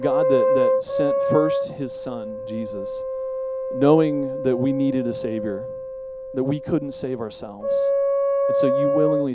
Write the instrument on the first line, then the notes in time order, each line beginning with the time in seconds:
horn
0.00 C5
0.86 C#5
1.67 C5
7.59 C#5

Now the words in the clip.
God that, that sent first his son, Jesus knowing that we needed a Savior, that we couldn't save ourselves. And so you willingly